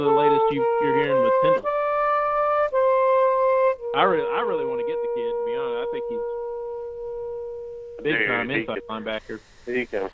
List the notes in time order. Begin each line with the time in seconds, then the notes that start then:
0.00 A4
0.53 A#4
1.06 C5
1.62 D5
2.71 C5
3.75 A#4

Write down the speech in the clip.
the latest you you're hearing with Tindall? I really I really want to get the kid to be honest. I think he's a big Dude, time inside linebacker. can, he can